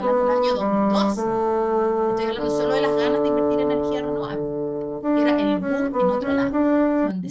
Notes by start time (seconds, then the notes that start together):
0.00 B3
0.58 G3
1.15 A3
2.36 D3
5.01 D4
5.60 C#4
5.92 B3
6.20 C#4
6.51 D4